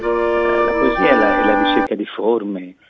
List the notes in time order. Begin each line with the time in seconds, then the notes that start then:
0.00 A#3 F4 D5
0.70 E4
0.94 B3 D4 G5